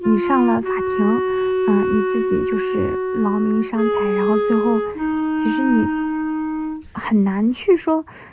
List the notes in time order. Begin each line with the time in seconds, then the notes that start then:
0.00 F4
0.61 F#4
3.73 G#4
4.95 D#4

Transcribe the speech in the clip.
你上了法庭，嗯，你自己就是劳民伤财，然后最后，其实你很难去说，